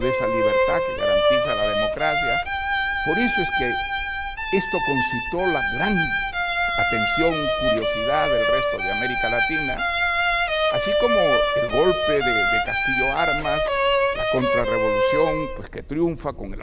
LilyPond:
\new Staff \with { instrumentName = "violin" } { \time 4/4 \tempo 4 = 123 c''2 d''4 dis''4 | f''4 g''2.~ | g''4 a''2 g''4~ | g''4 f''2 dis''4 |
d''2 g''2 | f''4. dis''8 d''2 | dis''4 f''4 g''4 f''8 dis''8 | cis''4 dis''8 cis''8 c''2 | }